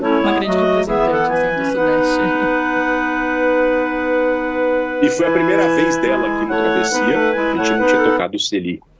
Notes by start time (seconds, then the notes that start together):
0.00 A3 C#4 E4 C#5
0.21 G#3 B3
0.42 F#3 A3 F#4 D#5
0.85 E3 B3 G#4 E5
1.09 A4 F#5
1.28 B4 G#5
1.54 C#4
1.74 B3 D#4 F#5
5.17 E3 E4 G#5
6.04 G#3
6.48 A3 C#5 F#5
6.89 B3 D#4 B4
7.12 A3
7.32 G#3 E4 G#5
7.55 A3 C#5 F#5
7.78 B3 D#4 B4
7.97 A4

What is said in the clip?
uma grande representante, assim, do Sudeste. E foi a primeira vez dela aqui no Travessia. A gente não tinha tocado o Celi